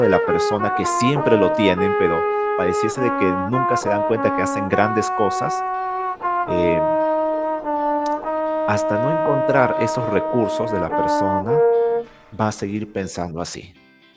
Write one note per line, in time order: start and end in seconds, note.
0.00 0.26 A#4
0.26 0.56 G#4
0.59 0.83 F#4
0.83 1.13 F4
1.18 1.76 D#4
1.76 2.94 G#4
2.94 3.52 C#4
3.52 3.81 F4
3.84 4.13 D#4
4.13 4.71 C#4
4.71 6.18 F#4
6.22 6.47 F4
6.47 7.63 D#4
7.63 8.21 D4
8.24 10.88 D#4
10.90 11.45 D4
11.45 12.03 A#3